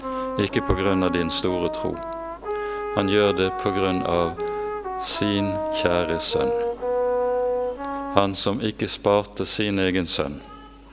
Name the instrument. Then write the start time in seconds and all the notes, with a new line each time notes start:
trombone
0.00 C4
0.49 C#4
1.45 D#4
1.92 E4
2.45 G#4
3.41 F#4
4.36 G#4
4.83 F#4
5.13 E4
5.35 D#4
6.27 A#3
6.80 B3
7.75 C#4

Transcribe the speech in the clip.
ikke på grunn av din store tro. Han gjør det på grunn av sin kjære sønn. Han som ikke sparte sin egen sønn,